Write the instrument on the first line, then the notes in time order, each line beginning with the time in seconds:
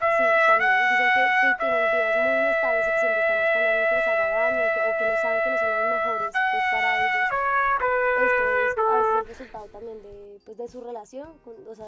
trumpet
0.00 E5
0.59 F#5
1.59 E5
6.33 F#5
7.30 C#5
7.80 B4
8.76 A4